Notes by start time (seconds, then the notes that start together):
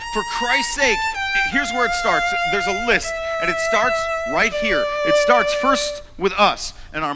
0.00 A#5
0.78 A5
1.14 G5
1.51 F5
3.03 E5
4.51 D5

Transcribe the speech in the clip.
for Christ's sake, here's where it starts. There's a list, and it starts right here. It starts first with us and our